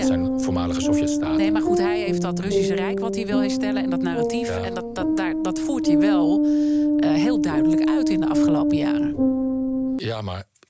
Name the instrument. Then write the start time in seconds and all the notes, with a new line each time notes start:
tuba
0.00 C4
0.81 D4
1.22 D#4
1.65 F4
2.05 F3
2.49 G3
3.31 C4
4.14 A#3
4.99 D#4
5.83 D4
7.52 D#4
8.30 D4
9.17 C4